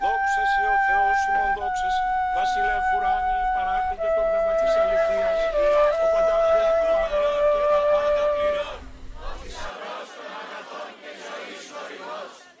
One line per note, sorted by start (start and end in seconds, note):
0.00 1.58 G5
1.58 3.95 F#5
3.97 5.52 E5
5.52 5.90 D5
5.90 7.09 E5
7.09 8.67 D5